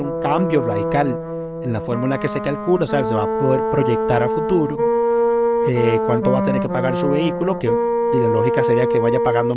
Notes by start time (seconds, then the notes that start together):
0.00 E3
1.89 G#3
2.86 A3
4.76 A#3
5.73 A3
6.20 G3
6.66 F3
7.64 A#3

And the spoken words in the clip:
un cambio radical en la fórmula que se calcula, o sea, se va a poder proyectar a futuro eh, cuánto va a tener que pagar su vehículo, que la lógica sería que vaya pagando